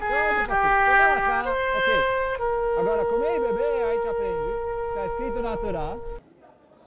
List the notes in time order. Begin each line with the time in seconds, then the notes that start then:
0.00 G#4
0.48 G4
1.45 C5
2.39 A#4